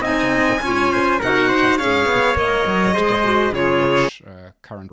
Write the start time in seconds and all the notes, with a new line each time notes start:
0.00 C4 D#4 D#5 G#5
0.61 C#4 F4 C#5
0.92 C5
1.19 D#4 F#4 A#4 F#5
1.48 C5
1.77 C#4 G#4 C#5 F5
2.05 B3
2.34 A#3 A#4 D#5
2.66 F#3
2.93 G#3 G#4 C5
3.23 F#4
3.52 C#3 F4 G#4 C#5